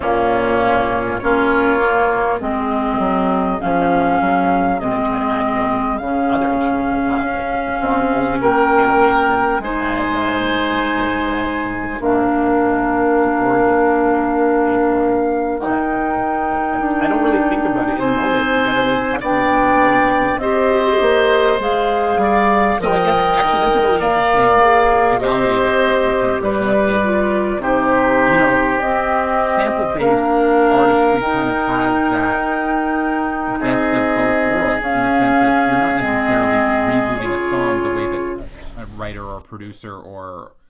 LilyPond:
<<
  \new Staff \with { instrumentName = "flute" } { \time 4/4 \tempo 4 = 50 f'4 cis''4 dis''4 f''4 | dis''4 f''2 g''4 | gis''2 f''2~ | f''4 g''2 gis''4 |
g''4 dis''4 f''4 g''4 | f''4 dis''4 d''4 c''4 | dis''4 f''4 g''2 | dis''4 f''4 dis''4 cis''4 | }
  \new Staff \with { instrumentName = "oboe" } { \time 4/4 cis'4 f'4 gis'2~ | gis'2. ais'4 | c''2 ais'2~ | ais'2. c''4 |
d''4 c''4. d''8 dis''4 | d''4 c''4 b'4 g'4~ | g'4 ais'2. | gis'1 | }
  \new Staff \with { instrumentName = "clarinet" } { \time 4/4 ais4 cis'8 ais8 c'4 cis'4 | c'4 cis'2. | dis'2 d'2~ | d'4 dis'2. |
d'4 g'4 gis'4 ais'4~ | ais'8 gis'8 g'4. f'8 dis'4 | c'4 d'4 dis'2~ | dis'4 cis'4 c'4 f'4 | }
  \new Staff \with { instrumentName = "bassoon" } { \time 4/4 ais,4 ais4 gis8 fis8 f8 fis8 | gis4 cis4 cis'8 c'8 ais4 | gis2 ais2~ | ais4 dis'4 d'4 c'4 |
b4 c'8 ais8 gis8 g8 f8 dis8 | ais4 c'4 g4 c4 | c'4 ais4 dis'2 | c'4 cis'4 gis4 cis4 | }
>>